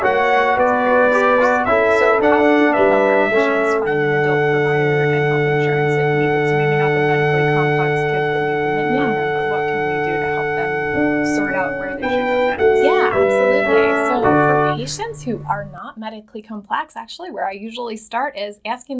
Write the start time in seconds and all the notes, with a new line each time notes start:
0.00 A#3 F#4 C#5 F#5
0.55 B3 B4 D5
1.11 G4
1.40 F#4
1.65 C#4 E4 A4 E5
2.19 D4 F#5
2.72 G3 B4 E5
3.30 A3 C#4 A4
3.82 D3 D4 F#5
10.94 D4
11.46 C#4
12.01 B3 B4 G5
12.57 A3 F#4 F#5
13.11 G3 B4 E5
13.65 A3 C#4 A4
14.22 D3 F#4 D5